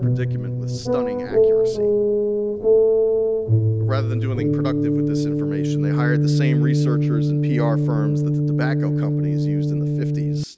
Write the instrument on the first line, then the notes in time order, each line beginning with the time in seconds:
tuba
0.00 B2
0.85 B3
1.32 A3
1.73 G#3
2.62 A3
3.47 A2
4.37 D3